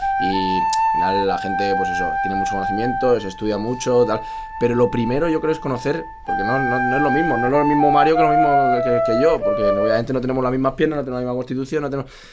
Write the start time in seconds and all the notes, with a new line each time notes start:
0.00 G5
0.31 A5
1.26 G5
3.12 A5
6.25 G5
7.52 A5
7.79 G5
8.13 F5
8.75 E5
9.39 D5